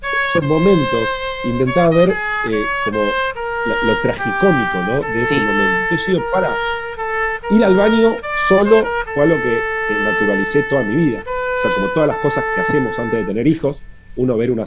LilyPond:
\new Staff \with { instrumentName = "oboe" } { \time 4/4 \tempo 4 = 144 cis''4 c''2. | cis''8 dis''8 gis'4 cis''4 c''4 | ais'2 g'2 | a'2~ a'8. ais'4~ ais'16~ |
ais'8. a'4 ais'2 d''16~ | d''8. c''8 ais'8 a'2~ a'16~ | a'2. b'4~ | b'4 a'2. | }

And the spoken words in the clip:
en esos momentos intentaba ver eh, como lo tragicómico, ¿no? De ese momento. Entonces yo digo, para, ir al baño solo fue algo que, que naturalicé toda mi vida. O sea, como todas las cosas que hacemos antes de tener hijos, uno ver una